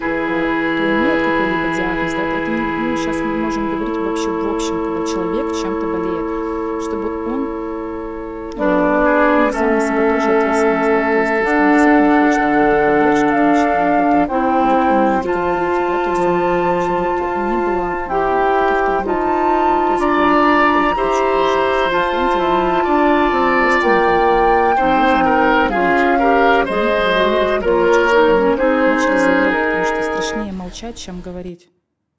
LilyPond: <<
  \new Staff \with { instrumentName = "flute" } { \time 4/4 \tempo 4 = 63 b'1 | cis''1~ | cis''4 d''4 e''2 | fis''2 f''4 g''4 |
a''2. g''4 | a''4 ais''2 a''4~ | a''4 g''2 f''4 | dis''4 cis''4 c''4 ais'4 | }
  \new Staff \with { instrumentName = "oboe" } { \time 4/4 gis'1 | a'1~ | a'4. gis'8 a'2~ | a'2. c''4~ |
c''1~ | c''4 d''4 c''2 | d''2 c''8 ais'8 gis'8 ais'8 | c''4 ais'4 gis'2 | }
  \new Staff \with { instrumentName = "clarinet" } { \time 4/4 e'1~ | e'1~ | e'4 d'4 cis'2 | d'2. e'4 |
f'2. g'4 | f'2 g'4 f'4~ | f'2 dis'4 f'8 g'8 | gis'8 fis'8 f'8 dis'16 cis'16 dis'2 | }
  \new Staff \with { instrumentName = "bassoon" } { \time 4/4 e1 | a1~ | a4 b4 a2 | d'4 d4 d'4 c'4 |
f'4 f4 f'4 e'4 | dis'4 d'4 e'4 f'8 e'8 | d'8 c'8 ais4 c'4 cis'4 | gis4 ais4 c'8 cis'8 dis'4 | }
>>